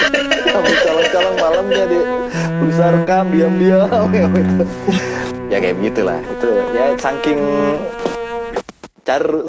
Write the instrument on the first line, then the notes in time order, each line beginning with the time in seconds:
cello
0.00 C#4
0.37 B3
0.74 A#3
1.53 B3
2.32 E3
3.07 F#3
3.90 F#2
4.67 B2
6.25 B3
6.98 A#3
7.39 G#3
7.75 A#3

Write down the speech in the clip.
Ambil calon-calon malamnya di berusaha rekam diam-diam. Ya kayak begitulah. Itu ya saking carut